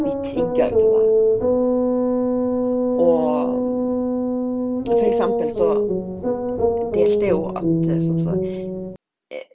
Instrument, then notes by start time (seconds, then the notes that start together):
tuba
0.00 C#4
0.36 B3
0.71 A3
1.40 B3
4.86 A#3
5.54 G#3
5.87 F#3
6.23 B3
6.58 A#3
6.91 G#3
7.27 F#3
7.61 E3
8.29 F#3